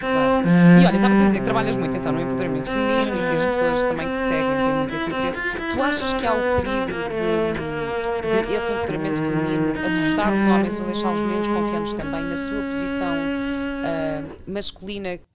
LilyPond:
\new Staff \with { instrumentName = "cello" } { \time 4/4 \tempo 4 = 135 c'4 f4 g4 c4~ | c2 c'4 b4~ | b4 c'2 e'8 c'8 | f'8 e'8 d'8 c'8 b4 c'8 ais8 |
a4 ais4. a8 ais4 | dis2 dis'4 g4 | gis2. cis'4~ | cis'1 | }